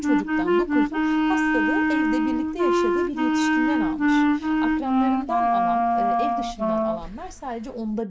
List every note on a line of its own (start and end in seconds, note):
0.00 0.21 D4
0.24 0.44 D#4
0.44 0.65 F4
0.65 0.87 D4
0.90 2.55 D#4
2.55 3.08 F4
3.14 3.96 D#4
3.96 4.39 D4
4.39 4.80 D#4
4.80 5.23 C4
5.27 6.56 A#3
6.56 6.99 A3